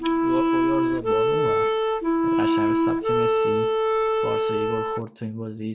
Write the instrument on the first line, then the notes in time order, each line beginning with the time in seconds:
clarinet
0.00 E4
1.02 A4
2.01 E4
3.01 A4